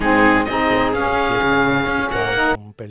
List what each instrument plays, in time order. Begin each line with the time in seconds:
0.00 cello G#3, saxophone C4, viola D#4, oboe G#4
0.44 cello C4, saxophone D#4, viola G#4, oboe D#5
0.93 cello C#4, saxophone C#4, oboe F5
1.42 cello C#3
1.86 cello C#4
2.10 cello A#3, viola A#4, oboe F#5
2.35 saxophone D#4